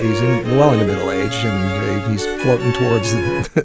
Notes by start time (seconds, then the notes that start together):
0.00 A#3 F4 A#4 C#5
0.43 C4 D#4 G#4 D#5
0.87 C#4 F5
1.27 G#4 C#5
2.14 D4 F#4 A4 F#5
2.38 B4 G#5
2.57 C#4 C#5 A5
3.00 C#3 F4 G#5
3.22 B4